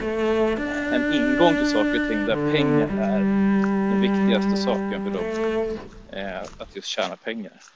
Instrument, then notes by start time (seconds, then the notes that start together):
cello
0.00 A3
0.57 D4
2.30 D3
2.89 G3
5.17 A3